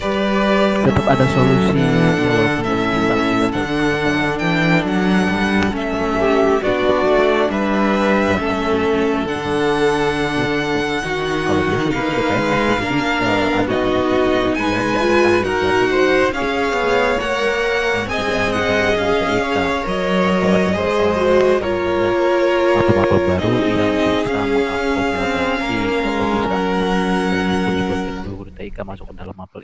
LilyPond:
<<
  \new Staff \with { instrumentName = "violin" } { \time 4/4 \tempo 4 = 68 d''4 e''4 fis''4 e''4 | fis''4 g''8 fis''4 e''4 d''8~ | d''8 e''2 fis''4.~ | fis''4. f''2 dis''8~ |
dis''8 gis''4 fis''4 f''4 fis''8~ | fis''8 gis''8 fis''8 f''4 dis''4.~ | dis''8 cis''2 dis''4 f''8~ | f''2 fis''2 | }
  \new Staff \with { instrumentName = "violin" } { \time 4/4 b'4 a'2.~ | a'2. g'8 fis'8~ | fis'8 b'4 a'2~ a'8~ | a'8 fis'4 b'4 ais'4 fis'8~ |
fis'8 b'4 ais'8 c''8 cis''4.~ | cis''8 dis''4. cis''4. c''8~ | c''8 ais'2 gis'4.~ | gis'4 ais'2. | }
  \new Staff \with { instrumentName = "viola" } { \time 4/4 g'4 cis'4 d'4 cis'4 | d'2~ d'8 cis'4 d'8~ | d'4. cis'4 d'4.~ | d'8 dis'2 d'4 dis'8~ |
dis'4 f'8 fis'4 gis'4 ais'8~ | ais'8 gis'2 ais'4 gis'8 | fis'8 f'2 dis'4 cis'8~ | cis'1 | }
  \new Staff \with { instrumentName = "cello" } { \time 4/4 g4. fis8 e8 d8 a,4 | d4 e8 fis8 g8 a4 b8 | a8 g4 a4 d4.~ | d8 dis4 ais8 gis8 ais8 b4~ |
b8 gis4 dis'4 cis'8 b8 ais8~ | ais8 c'4 cis'4 fis4 gis8~ | gis8 ais2 c'4 cis'8~ | cis'8 c'8 ais8 gis8 fis2 | }
>>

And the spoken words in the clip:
tetap ada solusi ya walaupun nggak setimpal sih kata kata eh, guru di sekolah gua waktu dia sempat ngikut gerakan guru TK itu kan. Terus, oh, kalau dia sih waktu itu udah PNS ya jadi eh, ada ada sertifikasi ganda ada keahlian ganda gua nggak ngerti lah Hmm, iya. yang bisa diambil sama guru-guru TIK atau ada eh, apa namanya mapel-mapel baru yang bisa mengakomodasi atau bisa menghimpun sebagian guru-guru TIK masuk ke dalam mapel